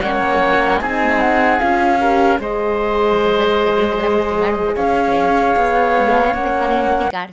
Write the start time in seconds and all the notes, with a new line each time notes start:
0.00 A#3 C#4 C#5 F#5
0.80 C4 D#4 G#4 G#5
1.20 F#5
1.59 C#4 F4 F5
1.99 G4 A#4
2.38 G#3 G#4 C5 D#5
4.75 C#4 C#5 F5
5.56 B3
6.32 A#3 C#4 F#5